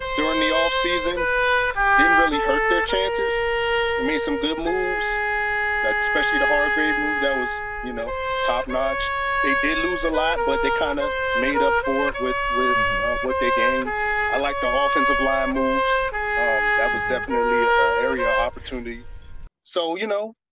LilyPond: \new Staff \with { instrumentName = "oboe" } { \time 4/4 \tempo 4 = 104 c''2 b'4 g'4 | a'4 ais'2. | gis'1~ | gis'2 c''4 cis''4~ |
cis''4. b'8 ais'4 c''4 | ais'8 c''8 cis''2 c''4 | gis'4 cis''2 c''4 | gis'2 ais'4. c''8 | }